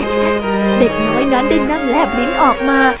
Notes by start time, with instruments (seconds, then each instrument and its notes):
0.00 cello G#3, viola G#4, violin C5 D#5
0.39 cello G3, violin A#4, viola A#4
0.64 violin C5
0.85 cello D#3, viola G#4, violin C#5
1.06 viola G4
1.26 cello G#3, viola G#4, violin C5
1.69 cello C#4, violin C#5 F5
2.13 cello C4
2.54 cello A#3, viola A#4, violin G5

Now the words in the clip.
เด็กน้อยนั้นได้นั่งแลบลิ้นออกมา